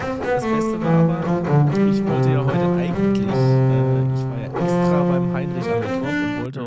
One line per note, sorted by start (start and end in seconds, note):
0.00 0.20 C4
0.23 0.42 B3
0.42 0.82 A3
0.82 1.24 E3
1.25 1.46 F3
1.47 1.68 D3
1.70 2.08 G3
2.08 2.50 C3
2.51 2.93 F3
2.93 3.29 G3
3.29 4.54 C3
4.59 5.61 F3
5.61 5.82 A#3
5.84 6.04 C4
6.04 6.45 D4